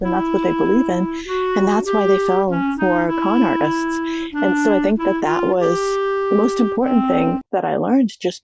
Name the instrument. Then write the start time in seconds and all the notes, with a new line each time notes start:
clarinet
0.02 E4
1.25 F#4
1.84 G4
2.48 C#4
2.77 D#4
3.06 E4
4.31 D4
4.96 E4
5.23 F4
5.58 G4
6.80 C4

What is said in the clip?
And that's what they believe in. And that's why they fell for con artists. And so I think that that was the most important thing that I learned just